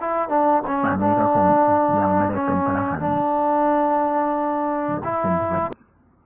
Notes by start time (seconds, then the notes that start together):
0.00 E4
0.28 D4
0.66 C#4
0.99 D4
2.33 C#4
2.99 D4
5.04 E4